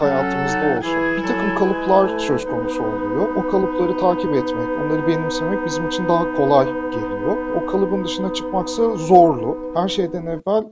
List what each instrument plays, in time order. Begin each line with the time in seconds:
0.00 bassoon F#3, clarinet C#4, oboe A4, flute F#5
0.43 clarinet D#4
0.80 bassoon E3, clarinet E4, oboe G#4, flute G#5
1.22 bassoon F#3, oboe A4
1.61 bassoon G#3, oboe B4
2.00 bassoon A3
2.39 bassoon B3, clarinet D#4, flute F#5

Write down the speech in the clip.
hayatımızda olsun. Bir takım kalıplar söz konusu oluyor. O kalıpları takip etmek, onları benimsemek bizim için daha kolay geliyor. O kalıbın dışına çıkmaksa zorlu. Her şeyden evvel